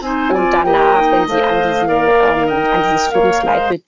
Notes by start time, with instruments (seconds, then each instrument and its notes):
0.00 bassoon C4, clarinet D#4, oboe C5, flute G#5
0.34 clarinet F4, oboe D5
0.63 bassoon A#3, clarinet G4, oboe D#5, flute G5
0.95 clarinet D#4
1.26 bassoon A3, clarinet C5, flute F5
1.86 bassoon A#3, clarinet A#4, oboe D5
2.46 bassoon D#4, oboe D#5, flute G5
3.10 bassoon A#3, oboe C#5, flute F5
3.43 bassoon G#3, oboe C5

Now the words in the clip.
und danach, wenn sie an diesen, ähm, an dieses Führungsleitbild